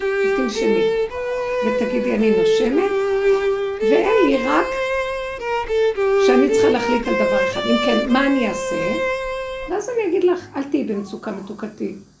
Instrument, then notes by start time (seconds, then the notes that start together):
violin
0.00 G4
0.54 A4
1.10 B4
2.17 A4
2.71 G4
3.79 A4
4.03 B4
4.31 C5
5.39 A#4
5.68 A4
5.95 G4
6.48 A4
6.75 A#4
7.04 C5
7.52 D5
8.08 C5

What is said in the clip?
ותנשמי. ותגידי, אני נושמת, ואין לי רק שאני צריכה להחליט על דבר אחד. אם כן, מה אני אעשה? ואז אני אגיד לך, אל תהיי במצוקה מתוקתי.